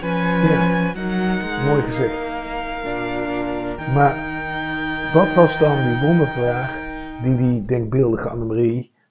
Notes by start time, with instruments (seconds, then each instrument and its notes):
0.00 cello F3, viola C#4, violin B4 G#5
0.93 cello F#3, viola D#4, violin A#4 F#5
1.42 cello G#3
1.90 cello A#3, violin F5
2.83 cello A#2, viola D4
3.76 cello D#3, viola D#4, violin G5